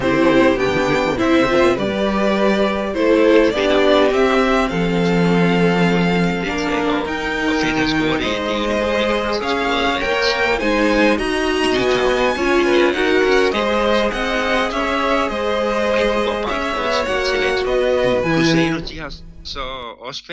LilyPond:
<<
  \new Staff \with { instrumentName = "violin" } { \time 4/4 \tempo 4 = 102 c''4 g''4 e''4 d''4~ | d''4 c''4 d''4 e''4 | f''1 | g''2 dis''2 |
f''4 g''4 gis''4 ais''4 | gis''2 fis''4 dis''4 | fis''4 e''4 dis''2 | e''4 fis''4 dis''4 gis''4 | }
  \new Staff \with { instrumentName = "violin" } { \time 4/4 g'2 c''4 b'4~ | b'4 a'4 g'2 | a'2. ais'4~ | ais'2 c''2 |
cis''2 c''4 dis''4~ | dis''4 cis''8 b'8 ais'4 c''4 | dis''4 cis''4 c''2 | cis''2 b'2 | }
  \new Staff \with { instrumentName = "viola" } { \time 4/4 e'4 d'4 e'8 f'8 g'4~ | g'4 e'4 d'4 c'4~ | c'2. d'4 | dis'2. gis'4~ |
gis'4 ais'4 dis'4 fis'4~ | fis'4 f'4 fis'4 gis'4~ | gis'1~ | gis'4 fis'2 e'4 | }
  \new Staff \with { instrumentName = "cello" } { \time 4/4 c'4 b4 c'4 g4~ | g4 a4 b4 c'4 | f2. ais4 | dis'4 dis4 gis2 |
cis'4 ais4 gis4 dis'4 | b4 cis'4 dis'8 cis'8 gis4 | c'4 cis'4 gis2 | cis'8 b8 ais4 b4 e4 | }
>>